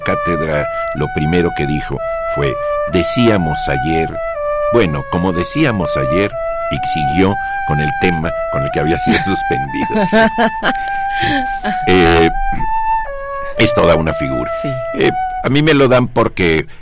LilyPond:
\new Staff \with { instrumentName = "flute" } { \time 4/4 \tempo 4 = 124 d''4 e''4 fis''2 | e''4 d''4 e''4 fis''4~ | fis''8 e''8 d''4 cis''2 | d''4 e''4 fis''4 g''4~ |
g''4 e''4 fis''4 g''4 | a''2 g''2 | fis''4. g''8 a''4 cis''4 | d''4 e''2 fis''4 | }